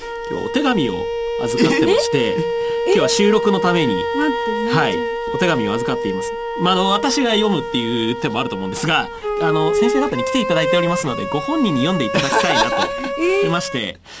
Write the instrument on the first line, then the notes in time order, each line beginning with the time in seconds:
violin
0.00 A#4
9.21 G#4
10.12 C5
11.06 C#5